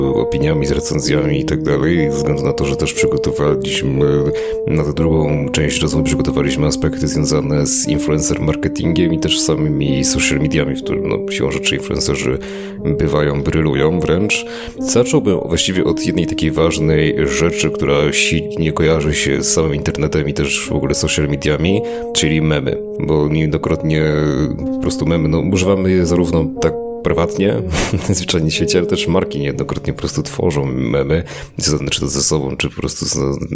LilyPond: \new Staff \with { instrumentName = "tuba" } { \time 4/4 \tempo 4 = 61 ais4 dis4 ais4 a8 g8 | a4 b4 c'2 | d'4 dis'4 c'4 g4~ | g4 gis4 ais4 c'8 cis'8 |
dis'4 gis2.~ | gis4 cis'4 ais4 gis4 | cis'4 c'4 cis'8 c'8 ais8 gis8 | fis4 gis4 cis2 | }